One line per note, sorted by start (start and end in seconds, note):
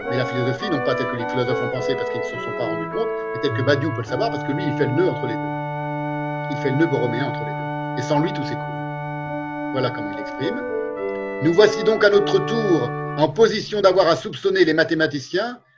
0.00 0.60 A#3
0.00 0.58 C#4
0.00 0.59 C#5
0.00 0.58 F#5
0.58 1.46 B3
0.58 0.87 F#4
0.58 2.03 B4
0.58 1.18 D5
0.89 1.17 E4
1.17 1.45 D4
1.17 1.74 F#5
1.45 1.75 A3
1.45 1.74 C#4
1.74 2.33 G#3
1.74 2.32 B3
1.74 2.90 E5
2.03 2.32 A4
2.32 2.61 F#3
2.32 4.05 E4
2.32 2.89 G#4
2.61 2.90 E3
2.89 3.48 A3
2.89 10.39 A4
2.89 4.06 C#5
3.48 4.06 A2
4.06 9.25 D3
4.06 11.56 D4
4.06 10.95 F#5
9.25 10.10 D4
10.10 10.39 C#4
10.40 10.68 B3
10.40 11.54 B4
10.68 10.97 A3
10.95 11.55 G3
10.95 12.10 E5
11.54 12.15 A3
11.54 12.10 C#4
11.54 13.27 A4
12.10 13.30 D3
12.10 13.25 F#4
12.10 13.28 D5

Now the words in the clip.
Mais la philosophie, non pas telle que les philosophes l'ont pensé parce qu'ils ne se sont pas rendus compte, mais telle que Badiou peut le savoir parce que lui, il fait le nœud entre les deux. Il fait le nœud borroméen entre les deux. Et sans lui, tout s'écroule. Voilà comment il l'exprime. Nous voici donc à notre tour en position d'avoir à soupçonner les mathématiciens